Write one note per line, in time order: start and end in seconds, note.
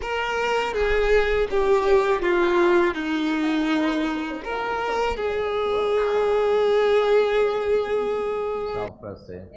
0.01 0.73 A#4
0.73 1.47 G#4
1.50 2.22 G4
2.22 2.94 F4
2.94 4.42 D#4
4.43 5.16 A#4
5.16 8.87 G#4